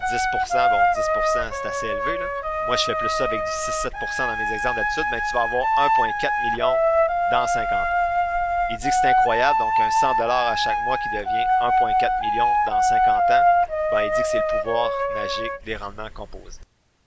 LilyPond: \new Staff \with { instrumentName = "flute" } { \time 4/4 \tempo 4 = 123 fis''4 f''4 dis''4 cis''4~ | cis''4 dis''2. | gis''2.~ gis''8 a''8~ | a''8 gis''4 e''4 f''4.~ |
f''2 fis''4 a''4~ | a''4 gis''2 fis''4~ | fis''4 gis''4 fis''4 f''4 | dis''2 cis''2 | }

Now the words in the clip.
10%, bon 10% c'est assez élevé là. Moi je fais plus ça avec du 6-7% dans mes exemples d'habitude, mais tu vas avoir 1.4 million dans 50 ans. Il dit que c'est incroyable, donc un 100 dollars à chaque mois qui devient 1.4 million dans 50 ans, ben il dit que c'est le pouvoir magique des rendements composés.